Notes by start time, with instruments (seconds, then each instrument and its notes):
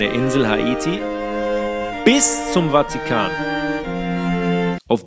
0.00 cello C4, viola D#4, violin G4 D#5
0.50 cello A#3
0.97 cello G#3, violin C5 F5
1.91 cello A#3, viola D4, violin A#4
2.88 cello D#3, viola D#4, violin G5
3.36 viola D4
3.83 cello F3, viola C4, violin F5
4.30 violin A4